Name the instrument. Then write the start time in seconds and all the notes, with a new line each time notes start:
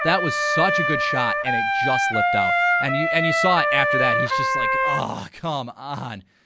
trumpet
0.00 D5
1.45 G5
2.13 F5
2.86 E5
3.56 D5
4.29 C5